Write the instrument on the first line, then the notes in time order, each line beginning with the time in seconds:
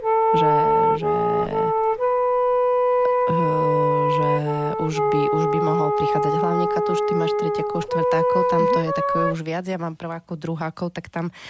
saxophone
0.00 A4
0.97 G#4
1.48 A4
1.97 B4
4.41 A4
4.90 G#4
7.87 B4
8.83 C#5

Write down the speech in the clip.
že, že že už by, už by mohol prichádzať. Hlavne, už ty máš tretiakov, štvrtákov, tam to mhm. je také už viac, ja mám prvákov, druhákov, tak tam